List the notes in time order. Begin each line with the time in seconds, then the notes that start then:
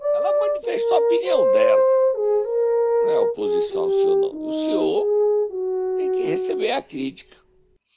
0.00 D5
0.63 A#4
1.24 C5
2.14 G#4
2.44 A#4
3.37 G#4
3.70 G4
4.32 D#4
4.91 G#4
5.49 F#4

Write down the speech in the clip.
Ela manifestou a opinião dela. Não é oposição senhor, não. O senhor tem que receber a crítica